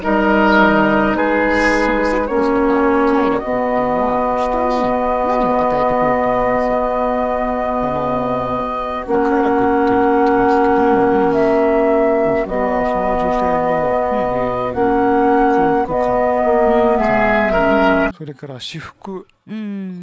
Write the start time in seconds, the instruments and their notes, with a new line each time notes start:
0.00 bassoon G3, clarinet D#4, oboe A#4, flute D#5
1.15 bassoon G#3, oboe G#4, flute B4
2.26 bassoon A#3, clarinet C#4, oboe F#4, flute C#5
3.38 bassoon B3, clarinet B3, flute D#5
9.05 bassoon A#3, clarinet C#4, flute F#5
11.33 flute E5
12.47 bassoon B3, clarinet B3, flute D#5
14.72 bassoon A#3, clarinet C#4, flute F#5
15.85 clarinet B3, bassoon B3, flute D#5
16.44 bassoon A#3
16.96 bassoon G#3, oboe G#4, flute E5
17.52 clarinet C#4, oboe A#4